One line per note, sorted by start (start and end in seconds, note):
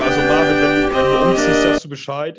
0.00 0.90 B3
0.00 0.90 D4
0.00 1.78 G4
0.00 0.90 G5
0.90 1.35 C4
0.90 1.78 D#5
1.35 1.78 A#3
1.35 1.78 D4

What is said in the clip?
Also Marvin, wenn du, wenn du umziehst, sagst du Bescheid.